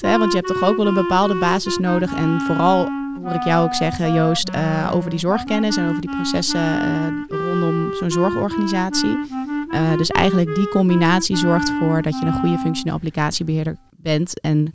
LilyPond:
\new Staff \with { instrumentName = "clarinet" } { \time 4/4 \tempo 4 = 149 f'4 fis'4 f'4 fis'4 | f'8 dis'8 cis'2. | b2 ais4 fis4~ | fis4 b8 cis'8 d'4 cis'4 |
d'2 g'2 | f'4 e'4 d'4 c'8 d'8 | e'8 f'8 g'4 gis'4 e'4 | d'2 c'2 | }